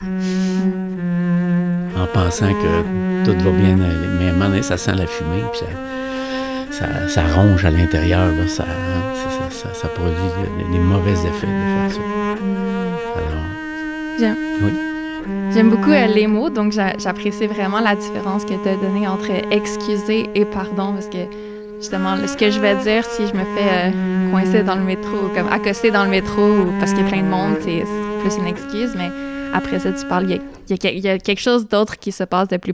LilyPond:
\new Staff \with { instrumentName = "cello" } { \time 4/4 \tempo 4 = 63 fis4 f4 ais8 gis8 fis4 | cis'4 ais4 c'4 d'4 | dis'4 c'4 ais4 gis4 | g8 gis8 ais4 dis'2 |
g4 gis2.~ | gis2. cis'8 c'8 | ais8 gis8 fis4 gis4 ais8 gis8 | g8 dis8 gis4 cis'2 | }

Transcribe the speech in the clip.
Hmm. En pensant que tout va bien aller. Mais à un moment donné, ça sent la fumée, puis ça, ça, ronge à l'intérieur, là, ça, hein, ça, ça, produit des, mauvais effets de faire ça. Hmm. Alors. J'aime. Oui. J'aime beaucoup euh, les mots, donc j'apprécie vraiment la différence que tu as donnée entre excuser et pardon, parce que justement, ce que je vais dire si je me fais euh, coincé dans le métro, comme accosté dans le métro, ou parce qu'il y a plein de monde, c'est plus une excuse, mais après ça, tu parles, il y a, quelque chose d'autre qui se passe de plus